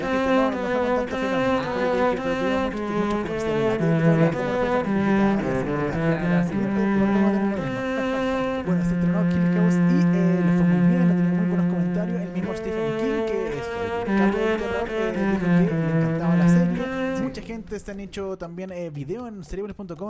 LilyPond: \new Staff \with { instrumentName = "cello" } { \time 4/4 \tempo 4 = 111 c'4 b4 c'4 b4 | c'4 gis4 a4 e4 | b4 g4 c8 d8 e8 f8 | g2 c'2 |
f1~ | f2. a4~ | a4 ais4 g8 a8 ais8 a8 | g8 f8 e4 f4 c'4 | }